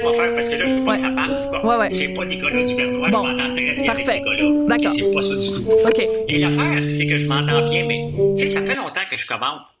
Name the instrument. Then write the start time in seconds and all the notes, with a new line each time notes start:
tuba
0.00 A#3
0.63 C4
1.27 C#4
1.89 F#3
2.50 B3
3.76 C#4
4.38 D4
4.99 G3
5.66 A3
6.28 D3
7.48 A#3
8.16 G3